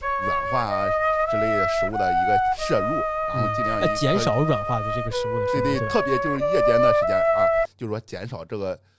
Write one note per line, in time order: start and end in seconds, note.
0.01 0.65 C#5
0.67 1.26 D#5
1.26 1.90 E5
1.91 2.55 F#5
2.57 5.10 D#5
5.10 5.73 B4
5.73 6.37 C#5
6.39 7.01 D5
7.01 7.65 E5